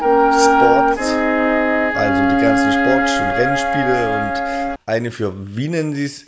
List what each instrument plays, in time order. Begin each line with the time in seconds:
0.00 bassoon A#3, clarinet C#4, oboe A#4, flute G5
0.95 bassoon C4, clarinet D#4, oboe G#4, flute D#5
1.91 clarinet C#4, bassoon C#4, flute F5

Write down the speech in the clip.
Sports, also die ganzen Sport- und Rennspiele und eine für, wie nennen sie es?